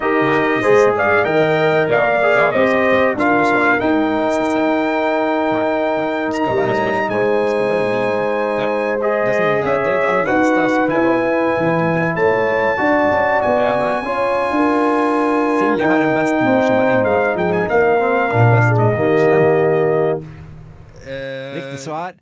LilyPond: <<
  \new Staff \with { instrumentName = "trumpet" } { \time 4/4 \tempo 4 = 95 dis''4. f''8 g''4 f''4 | dis''4 f''4 g''2~ | g''2 ais''4~ ais''16 gis''8.~ | gis''2~ gis''16 dis''4 e''8.~ |
e''16 fis''4 gis''2 a''8.~ | a''4~ a''16 gis''2~ gis''8.~ | gis''4 g''2 f''8 g''16 gis''16 | f''4.~ f''16 dis''2~ dis''16 | }
  \new Staff \with { instrumentName = "horn" } { \time 4/4 ais'4 c''8 d''8 dis''4 d''4 | c''4 ais'2.~ | ais'2.~ ais'16 c''8.~ | c''2.~ c''16 cis''8.~ |
cis''16 b'2. cis''8.~ | cis''16 d''2 cis''8. ais'4~ | ais'2 c''4. gis'8 | ais'4. gis'8 g'2 | }
  \new Staff \with { instrumentName = "trombone" } { \time 4/4 g'4 gis'4 ais'4. gis'8 | g'4 f'4 dis'2~ | dis'1~ | dis'2~ dis'16 gis'4.~ gis'16~ |
gis'16 fis'4 e'2~ e'8.~ | e'16 fis'2 f'4.~ f'16~ | f'4 dis'2.~ | dis'8 c'8 d'4 ais2 | }
  \new Staff \with { instrumentName = "tuba" } { \time 4/4 dis'4 gis4 dis4 ais4 | c'4 d'4 dis'2~ | dis'2~ dis'16 g4 gis8.~ | gis2.~ gis16 cis'8.~ |
cis'16 dis'4 e'4 e4 a8.~ | a16 d'8 cis'8 b4 cis'8. d'4~ | d'4 dis'4 c'4 gis8 f8 | ais4 ais,4 dis2 | }
>>